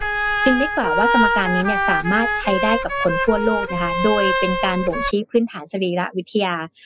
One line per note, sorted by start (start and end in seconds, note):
0.00 0.80 G#4
0.82 1.43 A#4
1.43 1.63 G#4
1.63 2.03 G4
2.03 2.44 G#4
2.44 2.85 C5
2.88 3.07 C#5
3.07 3.27 C5
3.27 3.67 A#4
3.67 4.90 C5
4.91 5.11 C#5